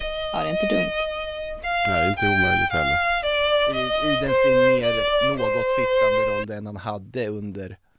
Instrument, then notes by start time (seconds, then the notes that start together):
violin
0.00 D#5
1.63 F5
2.16 G5
2.69 F5
3.22 D5
3.72 D#5
4.26 C5
4.83 D5
5.37 C5